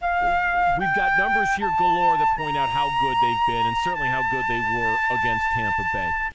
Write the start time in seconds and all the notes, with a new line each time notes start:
0.01 F5
0.79 G5
1.60 A5
2.37 A#5
3.94 A5